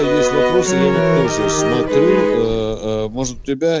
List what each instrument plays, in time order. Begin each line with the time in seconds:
0.00 cello B3, viola F#4, violin B4 D#5
0.64 cello F#3, violin A#4 C#5
0.94 cello E3
1.24 cello D#3, viola G4, violin D#5
1.86 cello G#3, viola D#4, violin G#4 B4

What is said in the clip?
есть вопросы? Я вот тоже смотрю. Э, э, может, у тебя